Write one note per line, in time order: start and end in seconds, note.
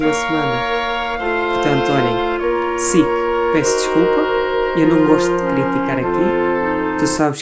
0.00 1.19 A#3
0.00 1.20 A#4
0.00 1.19 C#5
0.00 2.39 F5
1.19 2.39 A3
1.19 3.60 F4
1.19 2.39 C5
2.39 3.60 A#3
2.39 6.02 A#4
2.39 3.58 C#5
3.60 4.80 D#3
3.60 4.80 F#4
3.60 7.20 C5
4.80 5.99 F3
4.80 5.40 F4
5.40 6.00 C#4
5.99 7.19 F2
5.99 6.58 F4
5.99 7.21 A4
6.58 7.19 D#4